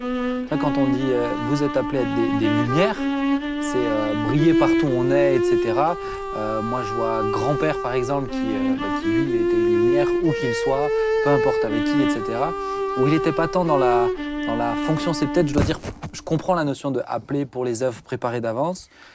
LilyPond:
\new Staff \with { instrumentName = "viola" } { \time 4/4 \tempo 4 = 123 b4 cis'4 d'2 | cis'4 d'8 g'8 cis'4 d'4~ | d'4 e'4 f'2 | g'1~ |
g'4 c'4 d'8 e'8 f'4~ | f'4 ais'4 a'2 | d'4 g'2. | fis'4 d'2. | }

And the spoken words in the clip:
Tu vois, quand on dit euh, vous êtes appelés à être des, des lumières, c'est euh, briller partout où on est, etc. Euh, moi, je vois grand-père par exemple qui, euh, bah, qui lui était une lumière où qu'il soit, peu importe avec qui, etc. Où il n'était pas tant dans la dans la fonction. C'est peut-être, je dois dire, je comprends la notion de appeler pour les œuvres préparées d'avance.